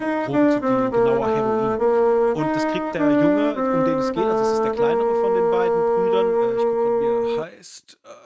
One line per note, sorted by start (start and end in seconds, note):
0.00 0.29 D#4
0.32 0.61 D4
0.61 0.91 C4
0.91 1.20 A#3
1.20 1.78 A3
1.78 2.36 A#3
2.36 2.95 D#4
2.97 3.55 D4
3.55 4.14 C4
4.15 4.74 A3
4.75 7.43 A#3